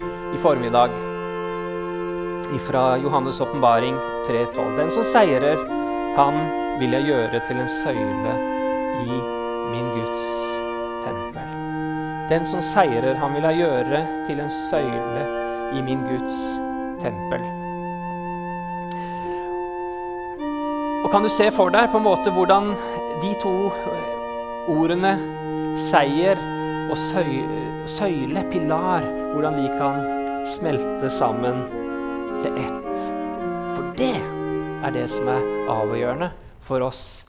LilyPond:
<<
  \new Staff \with { instrumentName = "flute" } { \time 4/4 \tempo 4 = 53 c''2. d''4 | dis''4 f''4 g''4 a''4 | ais''2 g''2~ | g''2. a''4~ |
a''2 ais''4 a''4 | ais''2 g''2~ | g''4 dis''4 f''4 dis''4 | cis''2. c''4 | }
  \new Staff \with { instrumentName = "violin" } { \time 4/4 a'2. ais'4 | c''4 ais'2 c''4 | d''2 ais'2~ | ais'4 d''4 c''2~ |
c''2 d''4 dis''4 | d''2 ais'2~ | ais'4 gis'2~ gis'8 fis'8 | f'4 dis'8 f'8 g'4 gis'4 | }
  \new Staff \with { instrumentName = "clarinet" } { \time 4/4 f'1 | g'4 f'4 dis'2 | f'2 dis'2~ | dis'4 f'4 e'4 f'4~ |
f'1~ | f'2 dis'2~ | dis'2 cis'4 c'4 | cis'8 c'8 ais4 dis'2 | }
  \new Staff \with { instrumentName = "tuba" } { \time 4/4 f2. ais4 | c'4 d'4 dis'4 c'4 | ais2 dis2 | dis'4 ais4 c'4 f4~ |
f4 f'4 d'4 c'4 | ais2 dis2~ | dis4 c'4 cis'4 gis4 | ais8 gis8 g8 f8 dis4 gis4 | }
>>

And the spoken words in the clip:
i formiddag, fra Johannes' åpenbaring 3,12. Den som seirer, ham vil jeg gjøre til en søyle i min Guds tempel. Den som seirer, han vil jeg gjøre til en søyle i min Guds tempel. Og Kan du se for deg på en måte hvordan de to eh, ordene seier og søyle, pilar, hvordan de kan smelte sammen til ett? For det er det som er avgjørende for oss